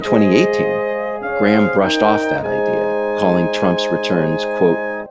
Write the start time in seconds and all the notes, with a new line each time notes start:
0.00 G#3 G#4 C5 D#5
1.20 C#4 C#5 F5
1.50 C5
1.80 D#4 A#4 G5
2.40 G#3 C5 G#5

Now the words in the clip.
2018, Graham brushed off that idea, calling Trump's returns, quote,